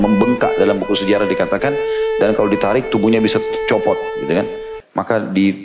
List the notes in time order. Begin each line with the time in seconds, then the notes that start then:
0.02 B4
0.39 A4
0.80 B4
1.59 A4
2.39 B4
2.81 A4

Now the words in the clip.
membengkak dalam buku sejarah dikatakan dan kalau ditarik tubuhnya bisa copot, gitu kan. Maka